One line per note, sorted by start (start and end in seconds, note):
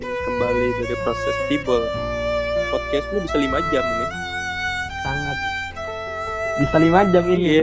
0.02 0.82 B4
0.82 1.64 C#5
1.65 3.28 D5
3.28 4.10 E5
4.10 4.89 F#5
4.89 5.71 G5
5.76 7.37 E5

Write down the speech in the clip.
kembali dari proses tibol podcast lu bisa lima jam ini. Sangat. Bisa lima jam ini Iya.